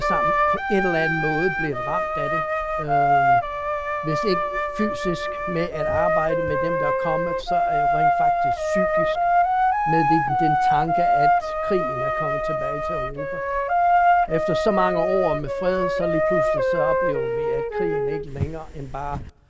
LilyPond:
\new Staff \with { instrumentName = "flute" } { \time 4/4 \tempo 4 = 105 d''4 g''2 dis''4~ | dis''4 f''4 d''2~ | d''2 dis''4 c''4~ | c''4 f''2 dis''4 |
f''8 fis''8 gis''4 fis''4 f''4 | dis''2. cis''4 | f''4 dis''2 cis''4 | dis''4 c''4 ais'4 gis'4 | }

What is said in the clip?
sammen på et eller andet måde blevet ramt af det. Øhm, hvis ikke fysisk med at arbejde med dem, der er kommet, så er jo rent faktisk psykisk med den, den tanke, at krigen er kommet tilbage til Europa. Og efter så mange år med fred, så lige pludselig så oplever vi, at krigen ikke længere end bare